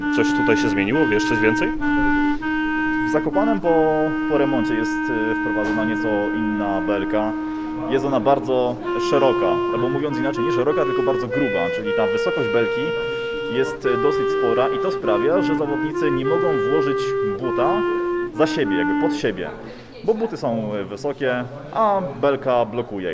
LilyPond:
\new Staff \with { instrumentName = "clarinet" } { \time 4/4 \tempo 4 = 100 d'4. dis'4. d'4 | dis'4. d'8 dis'2~ | dis'1~ | dis'2~ dis'8. f'4~ f'16~ |
f'8. dis'8 f'8 fis'4 b'4 ais'16~ | ais'2. g'4~ | g'4 f'8 d'8 dis'8 f'8 g'4~ | g'4 f'4. dis'8 d'4 | }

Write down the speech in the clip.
Coś tutaj się zmieniło? Wiesz coś więcej? W Zakopanem po, po remoncie jest e, wprowadzona nieco inna belka jest ona bardzo szeroka, albo mówiąc inaczej, nie szeroka, tylko bardzo gruba, czyli ta wysokość belki jest dosyć spora i to sprawia, że zawodnicy nie mogą włożyć buta za siebie, jakby pod siebie, bo buty są wysokie, a belka blokuje.